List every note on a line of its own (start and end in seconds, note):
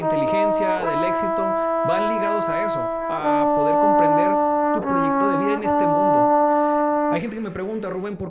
0.00 0.80 D#4
0.82 3.21 E4
3.21 4.81 D4
4.83 5.61 C#4
5.61 7.21 D4